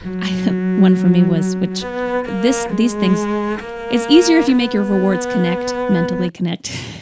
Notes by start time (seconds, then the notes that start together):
0.04 F#3
1.80 B3
2.25 A#3
2.69 G#3
3.60 A#3
4.50 B3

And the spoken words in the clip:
I, one for me was, which this, these things, it's easier if you make your rewards connect, mentally connect.